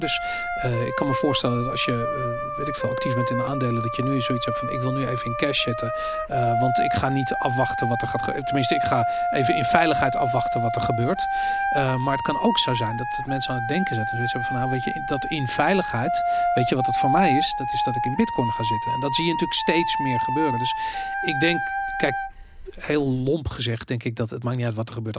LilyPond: \new Staff \with { instrumentName = "flute" } { \time 4/4 \tempo 4 = 86 f''4 c''4 d''2 | c''4 d''2. | dis''4 f''4 g''2 | f''1 |
g''4 ais''4. gis''8 g''4~ | g''2 gis''4 f''4 | g''4 gis''4 ais''2 | a''2 g''2 | }